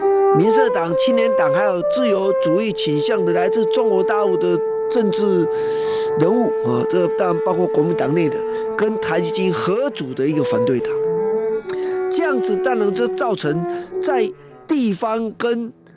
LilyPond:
\new Staff \with { instrumentName = "horn" } { \time 4/4 \tempo 4 = 134 g'4 a'8 b'8 c''2 | d''4 c''4 a'2~ | a'1~ | a'1~ |
a'1~ | a'2. b'4 | a'2 fis'2~ | fis'2 f'4 fis'4 | }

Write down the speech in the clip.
民社党、青年党还有自由主义倾向的来自中国大陆的。政治人物啊，这当然包括国民党内的跟台积金合组的一个反对党，这样子当然就造成在地方跟